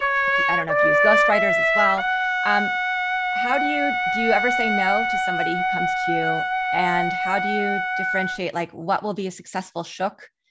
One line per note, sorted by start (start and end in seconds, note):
0.00 0.66 C#5
0.68 1.31 D5
1.31 1.97 E5
1.97 8.40 F#5